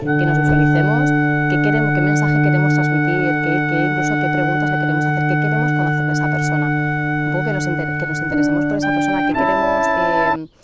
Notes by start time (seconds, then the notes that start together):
0.00 D3 D4 A4 F#5
8.30 D4
8.81 G5
9.33 C#4 E4 A5